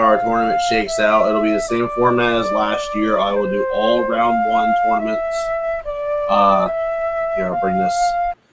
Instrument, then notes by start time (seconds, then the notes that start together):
flute
0.00 F5
0.86 E5
1.67 D5
3.34 C5
4.16 F5
4.98 E5
5.84 D5
6.66 E5
7.50 F5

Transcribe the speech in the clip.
our tournament shakes out. It'll be the same format as last year. I will do all round one tournaments. Uh, here, I'll bring this